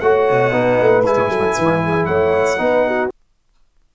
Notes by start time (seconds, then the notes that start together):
0.00 A3 F#4 C#5 F#5
0.52 B3 D#4 B4
0.80 A3
1.05 G#3 E4 G#5
1.29 F#3 A4
1.55 E3 B4
1.84 G#4
2.05 A3 C#5 F#5
2.57 B3 D#4 B4
2.87 F#4